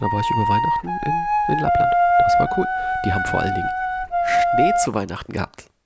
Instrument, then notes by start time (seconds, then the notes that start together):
flute
0.00 A#5
0.86 G#5
1.65 F5
2.44 F#5
4.09 F5